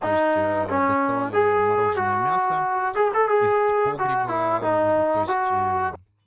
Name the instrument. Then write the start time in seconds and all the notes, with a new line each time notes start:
trombone
0.02 D#4
0.69 C#4
1.32 G#4
1.96 F#4
2.95 G#4
3.14 A4
3.28 G#4
3.98 F#4
4.28 E4
4.62 D#4
5.27 F#4